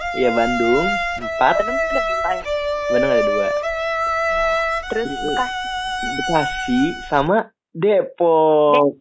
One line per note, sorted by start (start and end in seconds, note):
0.00 1.20 F5
1.21 2.41 E5
2.44 3.62 D5
3.62 4.82 E5
4.83 7.23 F#5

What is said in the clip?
Iya Bandung, 4, Bandung tuh ada dua ya. Bandung ada 2. Ya. Terus Iya. Bekasi. Bekasi sama Depok.